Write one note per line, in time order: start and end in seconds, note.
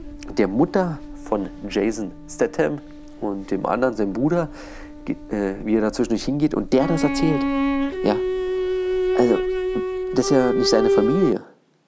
0.00 6.78 D4
6.78 7.91 C#4
7.91 10.18 F#4
10.20 11.32 G4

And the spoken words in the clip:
der Mutter von Jason Statham und dem anderen, sein Bruder, äh, wie er dazwischen nicht hingeht und der das erzählt. Ja. Also, das ist ja nicht seine Familie.